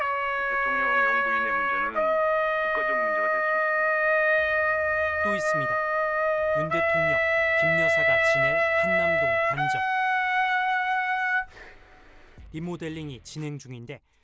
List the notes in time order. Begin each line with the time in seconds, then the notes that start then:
0.00 C#5
1.94 D#5
6.70 E5
9.56 F#5